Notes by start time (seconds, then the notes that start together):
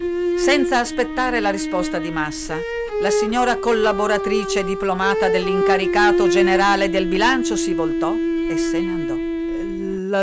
0.00 F4
0.84 D#4
2.48 A#4
2.89 G#4
3.34 G4
5.00 A4
5.41 G4
5.81 F4
6.65 E4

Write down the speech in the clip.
Senza aspettare la risposta di Massa, la signora collaboratrice diplomata dell'incaricato generale del bilancio si voltò e se ne andò. La